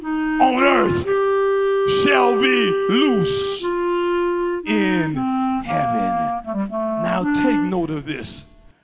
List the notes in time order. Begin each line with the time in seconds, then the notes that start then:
0.00 D#4
0.55 F4
1.03 G4
3.60 F4
4.62 D#4
5.12 C4
5.64 A#3
6.44 A3
6.53 G3
6.69 A3
7.19 D4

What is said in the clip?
on earth shall be loose in heaven. Now take note of this.